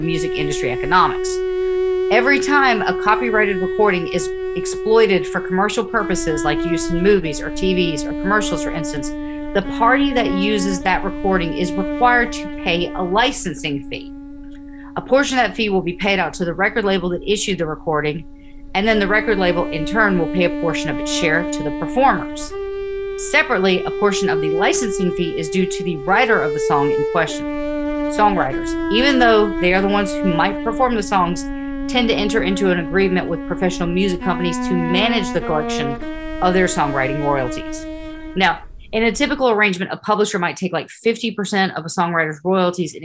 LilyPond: \new Staff \with { instrumentName = "viola" } { \time 4/4 \tempo 4 = 50 fis'1~ | fis'4 e'4 d'2 | cis'4 d'2 cis'4~ | cis'2.~ cis'8. d'16~ |
d'2~ d'8. g'4~ g'16~ | g'4.~ g'16 a'4 d'4 e'16~ | e'8. d'4 cis'2~ cis'16~ | cis'8 b4 ais8 dis'2 | }